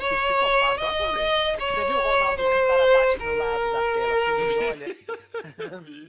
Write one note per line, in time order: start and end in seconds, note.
0.00 0.77 C#5
0.77 1.56 D#5
1.59 2.37 C#5
2.37 3.16 C5
3.19 4.73 A#4